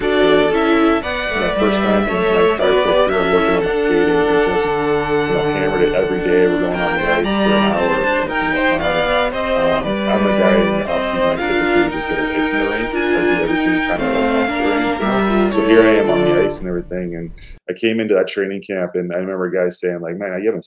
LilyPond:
<<
  \new Staff \with { instrumentName = "violin" } { \time 4/4 \tempo 4 = 116 d''4 e''4 fis''4 e''4~ | e''4 d''4 e''4 fis''4~ | fis''1~ | fis''4 g''4 ais''4 a''4 |
g''4 f''4 dis''4 d''4~ | d''4 dis''4 f''4 g''4~ | g''4 gis''4 g''4 f''4~ | f''4 e''4 cis''4 d''4 | }
  \new Staff \with { instrumentName = "violin" } { \time 4/4 a'2 d''2 | cis''4 b'4 a'2~ | a'1~ | a'4 ais'8 c''8 d''4 c''4 |
ais'8 c''8 d''4 c''4 b'4~ | b'4 c''4 ais'2~ | ais'2. c''4 | ais'2 a'2 | }
  \new Staff \with { instrumentName = "viola" } { \time 4/4 fis'4 e'4 b'2 | a'4 fis'8 g'8 fis'8 e'8 d'4~ | d'1~ | d'2 g'2~ |
g'1~ | g'2 f'4 dis'4~ | dis'4 f'4 dis'4 c'4 | d'4 g'8 f'8 e'4 f'4 | }
  \new Staff \with { instrumentName = "cello" } { \time 4/4 d'4 cis'4 b8 a8 g4 | a4 b4 cis'4 d'4~ | d'4 d2. | d'4 ais8 a8 g4 c'8 d'8 |
dis'4 b4 c'4 g4~ | g4 c'4 d'4 dis'4~ | dis'4 d'4 dis'4 a4 | ais4 g4 a4 d4 | }
>>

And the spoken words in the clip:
and you know, first time in my entire pro career, I'm working on my skating and just, you know, hammered it every day. We're going on the ice for an hour and, and whatnot. And um, I'm a guy in the off season. I typically would get away from the rink. I would do everything kind of like off the rink, you know. So here I am on the ice and everything. And I came into that training camp, and I remember guys saying like, "Man, you haven't